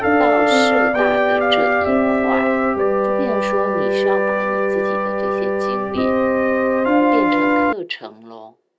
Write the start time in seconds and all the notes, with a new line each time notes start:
0.00 D4 A4 D5 F5
0.49 C4
0.93 B3 G4 G5
1.40 F5
1.85 C4 E5
2.31 C5
2.75 G3 B4 D5
5.94 C4 C5 D#5
6.84 D4 F4 F5
7.29 B4